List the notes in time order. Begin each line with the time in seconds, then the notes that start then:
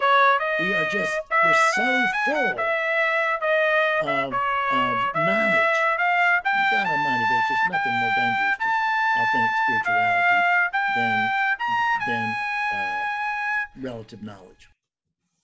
0.00 C#5
0.39 D#5
1.30 E5
1.72 F#5
2.12 G#5
2.34 F#5
2.57 E5
3.40 D#5
4.06 E5
4.31 C#5
5.14 E5
5.98 F5
6.44 G5
6.85 A5
7.72 G5
8.59 A5
9.84 F5
10.72 G5
11.58 A#5
11.99 G#5